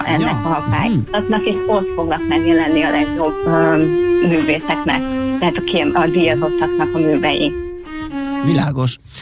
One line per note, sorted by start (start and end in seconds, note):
0.00 1.04 D4
1.07 2.15 F#4
2.17 2.67 E4
2.67 3.21 D4
3.25 3.79 G4
3.79 4.30 F4
4.30 4.57 D#4
4.62 4.87 D4
4.87 5.41 C4
5.41 7.84 F4
7.86 8.10 D#4
8.10 8.64 C#4